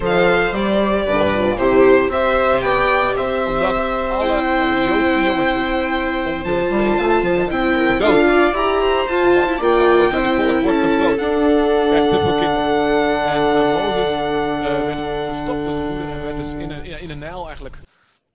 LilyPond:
<<
  \new Staff \with { instrumentName = "violin" } { \time 4/4 \tempo 4 = 114 f''4 d''2 c''4 | e''4 g''4 e''2 | g''1~ | g''16 a''2 g''4 f''8.~ |
f''16 ais''4 a''4 g''4.~ g''16~ | g''16 a''4 fis''2~ fis''8.~ | fis''1~ | fis''1 | }
  \new Staff \with { instrumentName = "viola" } { \time 4/4 c''2 b'4 g'4 | c''4 d''4 c''2~ | c''1~ | c''2~ c''8. ais'8 a'8 d''16~ |
d''8. c''4. d''4 c''8 ais'16~ | ais'16 a'2.~ a'8.~ | a'1~ | a'1 | }
  \new Staff \with { instrumentName = "viola" } { \time 4/4 a'4 g'4. f'8 e'4 | g'1 | e'1~ | e'16 f'2 e'4 f'8.~ |
f'16 g'4 f'8. e'16 f'4 e'8.~ | e'4~ e'16 d'2~ d'8.~ | d'1~ | d'1 | }
  \new Staff \with { instrumentName = "bassoon" } { \time 4/4 f4 g4 g,4 c4 | c'4 b4 c'2~ | c'1~ | c'16 f8 g8 a8 f8 c'4 d'8.~ |
d'16 e'4 f'4 ais4 c'8.~ | c'16 cis'4 d'2 d8.~ | d1~ | d1 | }
>>